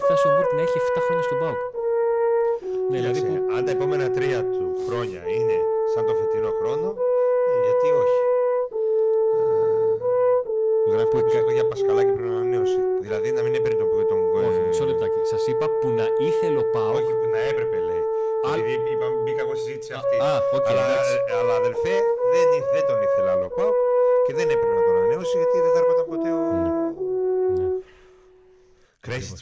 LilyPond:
\new Staff \with { instrumentName = "horn" } { \time 4/4 \tempo 4 = 69 cis''8 b'4. ais'4 fis'4~ | fis'2 a'2 | b'2 a'4. b'8 | a'4. g'8 fis'4 a'4~ |
a'1~ | a'2. cis''4~ | cis''8 b'8 ais'8 b'8 cis''4 b'4 | ais'4 b'4 e'4 fis'4 | }